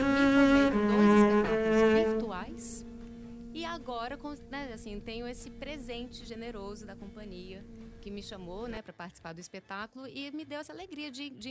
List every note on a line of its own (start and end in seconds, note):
0.00 0.71 C#4
0.71 1.44 G#3
1.47 2.20 A3
2.20 8.77 A#3